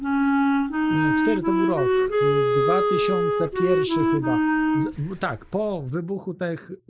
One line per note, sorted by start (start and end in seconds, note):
0.00 0.69 C#4
0.69 1.39 D#4
1.40 1.73 E4
1.73 2.08 F#4
2.09 3.48 G#4
3.52 3.86 F#4
3.86 4.20 E4
4.20 4.89 D#4